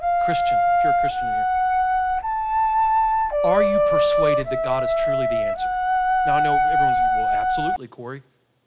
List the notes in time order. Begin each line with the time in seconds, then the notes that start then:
0.00 F5
1.09 F#5
2.22 A5
3.31 D5
4.44 E5
5.55 F#5